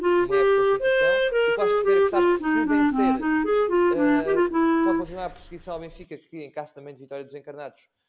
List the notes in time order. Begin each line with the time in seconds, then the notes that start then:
0.00 F4
0.28 G4
0.79 C5
1.32 A#4
1.57 G#4
1.83 G4
2.11 F4
2.39 D#4
2.65 D4
2.91 C4
3.18 D#4
3.44 G#4
3.69 F4
3.95 D4
4.25 G4
4.34 F4
4.50 E4